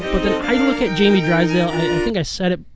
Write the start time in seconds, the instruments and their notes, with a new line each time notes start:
0.00 cello C4, viola D#4, violin G4 D#5
0.21 violin A4
0.39 cello A#3, viola D4, violin A#4 F5
0.85 cello D#4, viola D#4, violin G5
1.48 violin G#5
1.67 cello D4, viola F4, violin A#5